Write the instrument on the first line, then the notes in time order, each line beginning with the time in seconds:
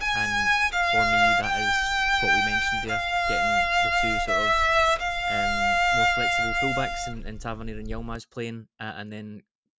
violin
0.00 G#5
0.71 F5
1.43 G5
2.88 F5
4.27 E5
4.99 F5